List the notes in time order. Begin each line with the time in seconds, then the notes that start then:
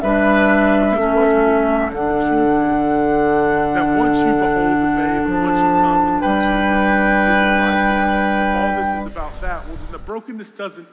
0.00 G3 D4 B4 E5
0.96 A3 C#4 A4
1.91 D3 D4 F#5
5.26 F3 A5
6.20 G3 B4 G5